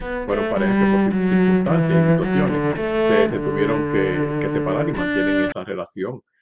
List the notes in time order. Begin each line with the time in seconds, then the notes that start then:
0.01 B3
0.31 A3
0.55 G3
1.11 F#3
1.67 E3
2.23 F#3
2.48 D3
2.76 A3
3.29 D3
4.96 D4